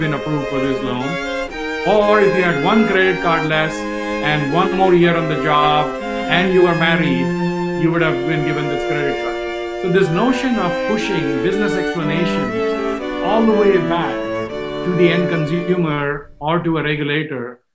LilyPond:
<<
  \new Staff \with { instrumentName = "violin" } { \time 4/4 \tempo 4 = 120 dis''2 f''4 g''4 | gis''4 f''4 g''4 gis''4~ | gis''2 e''2 | f''4 gis''4 a''2 |
f''1 | g''2. fis''4 | e''2 d''2 | cis''4 d''2. | }
  \new Staff \with { instrumentName = "violin" } { \time 4/4 c''2 cis''8 c''8 ais'4 | c''4 gis'4 ais'4 c''4~ | c''4 gis'8 ais'8 c''2~ | c''1 |
d''1~ | d''4 c''4 ais'8 a'4. | b'4 a'8 g'8 fis'4 e'4~ | e'4 fis'2. | }
  \new Staff \with { instrumentName = "viola" } { \time 4/4 gis'2. dis'4~ | dis'4 cis'2 dis'4~ | dis'4 f'4 g'2 | c'4 f'2.~ |
f'1~ | f'4 dis'4 e'4 d'4~ | d'4 cis'4 d'4 b4 | a1 | }
  \new Staff \with { instrumentName = "cello" } { \time 4/4 gis8 ais8 c'8 gis8 cis'4 dis'4 | gis4 cis'8 b8 ais4 gis4~ | gis4 cis'4 c'2 | gis8 g8 f2. |
ais1 | b4 c'4 cis'4 d'4 | g4 a4 b4 g8 e8 | a8 a,8 d2. | }
>>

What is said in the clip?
been approved for this loan. Or if you had one credit card less and one more year on the job and you were married, you would have been given this credit card. So this notion of pushing business explanations all the way back to the end consumer or to a regulator